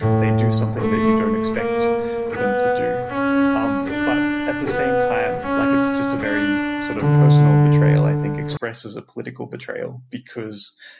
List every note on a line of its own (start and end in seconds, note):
0.00 0.78 A2
0.81 1.55 A3
1.55 2.33 A#3
2.36 3.09 B3
3.09 3.87 C#4
3.89 4.67 D4
4.69 5.42 B3
5.42 6.20 C#4
6.22 7.00 D4
7.01 8.57 D3